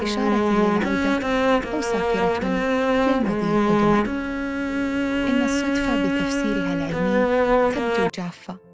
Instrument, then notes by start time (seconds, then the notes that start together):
cello
0.00 G#3
0.83 C#4
1.21 C4
1.63 A#3
2.41 C4
3.27 G#3
4.05 C#4
6.92 B3
7.73 A#3